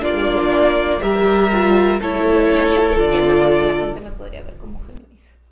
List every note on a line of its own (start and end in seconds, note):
0.00 1.01 A#3
0.00 0.98 D4
0.00 1.00 F4
0.00 1.01 D5
1.00 2.00 G3
1.00 1.49 G4
1.00 2.00 A#4
1.00 2.00 E5
1.51 2.01 F4
2.00 2.95 A3
2.00 2.96 E4
2.00 3.97 A4
2.00 2.99 C#5
2.95 3.94 D3
2.95 3.94 F4
2.95 3.97 D5